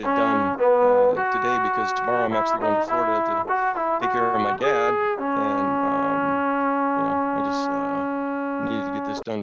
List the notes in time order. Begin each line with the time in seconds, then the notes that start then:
0.03 C#4
0.58 B3
1.15 F#4
2.31 E4
2.61 D#4
2.88 E4
3.48 F#4
3.75 E4
4.01 F#4
4.62 G#4
5.18 C#4